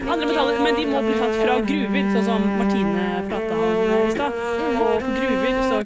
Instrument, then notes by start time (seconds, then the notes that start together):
cello
0.03 A#3
0.83 A3
1.63 G3
3.32 A3
4.17 A#3
5.00 C4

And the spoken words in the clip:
Andre metaller, Men de må bli tatt fra gruver, sånn som Martine prata om eh, i stad. Mm. Og på gruver så